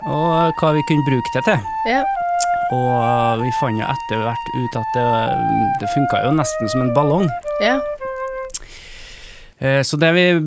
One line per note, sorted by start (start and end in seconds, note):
0.00 0.53 A5
0.53 1.61 A#5
1.62 1.89 A5
1.91 2.15 G5
2.15 2.68 F5
2.68 3.36 G5
3.38 3.65 A5
3.65 4.73 A#5
4.74 5.26 A5
5.26 5.80 G5
5.80 6.34 F5
6.38 6.86 D#5
6.86 7.13 D5
7.16 7.27 D#5
7.27 7.40 F5
7.43 7.97 D5
7.99 8.53 C5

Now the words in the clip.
og hva vi kunne bruke det til. Ja. Og uh, vi fant jo etter hvert ut at det, det funka jo nesten som en ballong. Ja. Eh, Så det vi